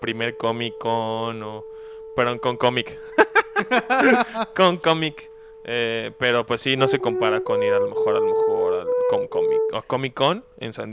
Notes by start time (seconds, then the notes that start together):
0.00 A4
6.75 G4
6.99 F#4
7.45 B4
7.92 A4
8.84 B4
9.31 A4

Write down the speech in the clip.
primer Comic Con o, perdón, con cómic. con cómic. Eh, pero pues sí, no se compara con ir a lo mejor, a lo mejor al Com Comic o Comic Con en San